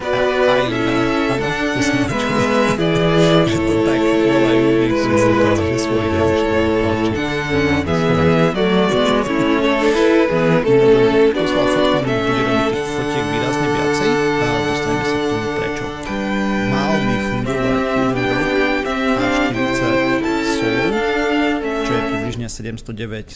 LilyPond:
<<
  \new Staff \with { instrumentName = "violin" } { \time 4/4 \tempo 4 = 86 d''4 e''4 fis''4 e''4 | d''4 cis''2 b'4 | cis''2~ cis''16 fis''4 e''8.~ | e''16 d''4 cis''4 b'4 a'8.~ |
a'16 d''4 e''4 fis''4.~ fis''16~ | fis''2. g''4~ | g''4 e''4 g''4 e''8 f''8 | g''4 a''8 g''8 f''4 e''4 | }
  \new Staff \with { instrumentName = "violin" } { \time 4/4 b'4 a'2 b'4 | gis'4 a'2 b'4 | a'2.~ a'16 gis'8.~ | gis'16 fis'4 e'8 a'4 gis'8 a'8.~ |
a'16 fis'4 a'2~ a'8.~ | a'2. b'4~ | b'4 g'2. | c''4 a'2. | }
  \new Staff \with { instrumentName = "viola" } { \time 4/4 fis'4 e'4 d'8 cis'8 b4 | e'1~ | e'2~ e'16 d'8 cis'8 b8.~ | b16 a8 b8 cis'8. d'16 e'8 b8 cis'8.~ |
cis'16 d'4 cis'4 d'4.~ d'16~ | d'1~ | d'4 c'4 d'4 c'8 d'8 | e'2 d'4 cis'4 | }
  \new Staff \with { instrumentName = "cello" } { \time 4/4 b4 cis'4 d'4 gis4 | e4 a2 gis4 | a4~ a16 a,4 d4 e8.~ | e16 fis8 gis8 a4 e'8 e8 a8.~ |
a16 b4 a4 d4.~ d16~ | d2. g4~ | g4 c'4 b4 c'4 | c4 cis'4 d'4 a4 | }
>>